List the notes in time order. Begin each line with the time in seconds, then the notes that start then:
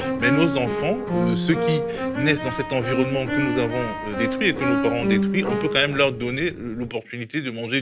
0.00 C4
0.20 C#4
0.65 G#3
1.08 F3
1.52 A#3
1.96 C4
2.14 D4
2.36 D#4
2.82 C4
3.27 D4
3.69 D#4
4.11 C4
4.59 C#4
5.00 G3
5.48 G#3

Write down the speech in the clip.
mais nos enfants, euh, ceux qui naissent dans cet environnement que nous avons euh, détruit et que nos parents ont détruit, on peut quand même leur donner l'opportunité de manger